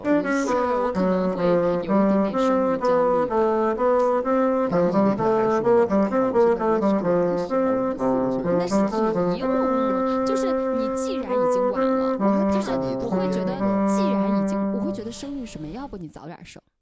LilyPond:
\new Staff \with { instrumentName = "bassoon" } { \time 4/4 \tempo 4 = 128 d'8 cis'8 b4 fis4 f4 | g4 c'4 b4 a4 | b4 c'4 f8 g8 a4 | ais8 g8 c'8 ais8 a8 g8 f4 |
c'4 c4 f8 g8 a8 f8 | c'1 | b4 c'4 g4 c4 | fis4 g2. | }